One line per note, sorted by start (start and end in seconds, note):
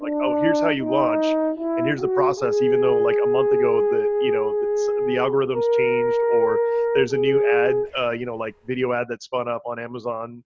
0.00 0.78 D4
0.78 1.56 D#4
1.56 1.95 E4
1.97 2.36 F#4
2.36 5.52 G#4
5.52 7.09 A#4
7.09 7.88 G#4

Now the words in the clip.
Like, oh, here's how you launch, and here's the process. Even though like a month ago, the you know the, the algorithms changed, or there's a new ad, uh, you know, like video ad that spun up on Amazon,